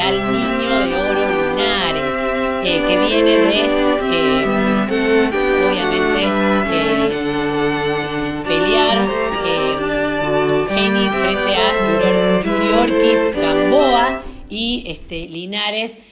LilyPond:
<<
  \new Staff \with { instrumentName = "violin" } { \time 4/4 \tempo 4 = 135 e''4. f''8 g''4. f''8 | e''2 d''4 c''4 | d''4 e''2 fis''4 | g''4 fis''4 e''2 |
fis''2. a''4 | ais''2 a''2 | g''2 e''4 d''4 | e''4 c''4 d''4 e''4 | }
  \new Staff \with { instrumentName = "violin" } { \time 4/4 g'1~ | g'2. a'4 | g'2. a'4 | g'4 fis'4 b'4 a'4~ |
a'2. d''4~ | d''8 c''8 d''2.~ | d''4 e''8 d''8 c''2 | b'4 a'4 g'2 | }
  \new Staff \with { instrumentName = "viola" } { \time 4/4 c'2 d'2 | c'2 d'4 e'4 | d'4 c'4 b4 c'4 | d'2. cis'4 |
d'2. fis'4 | g'2. fis'4 | g'2 a'2 | e'2 d'4 c'4 | }
  \new Staff \with { instrumentName = "cello" } { \time 4/4 c4 c'4 b2 | c'2 b4 a4 | b4 c'4 g4 a4 | b4 a4 g4 a4 |
d2. d'4 | g8 a8 ais8 c'8 d'4 d4 | g4 c'8 b8 a8 g8 fis4 | gis4 a4 b4 c'4 | }
>>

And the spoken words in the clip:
al niño de oro Linares, eh, que viene de... Eh, obviamente pelear Heini frente a Yuriorkis Gamboa y este, Linares